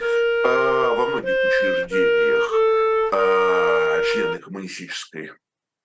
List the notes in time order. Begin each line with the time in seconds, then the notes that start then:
0.00 A#4
1.23 C5
1.90 A#4
2.49 A4
3.15 A#4